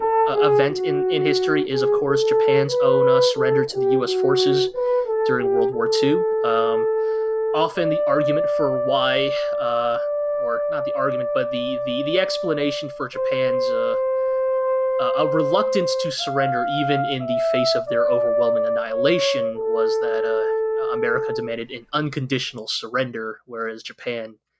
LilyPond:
\new Staff \with { instrumentName = "horn" } { \time 4/4 \tempo 4 = 89 a'8 gis'8 fis'4. gis'8 a'4 | b'4 a'8 g'8 fis'4 b'8 a'8 | g'8 a'2. d''8~ | d''1~ |
d''2.~ d''8 c''8~ | c''1 | f''4. e''4 d''4. | cis''4 a'2. | }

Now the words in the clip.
uh, event in in history is, of course, Japan's own uh, surrender to the U.S. forces during World War II. Um, often, the argument for why, uh, or not the argument, but the the the explanation for Japan's uh, a reluctance to surrender, even in the face of their overwhelming annihilation, was that uh, America demanded an unconditional surrender, whereas Japan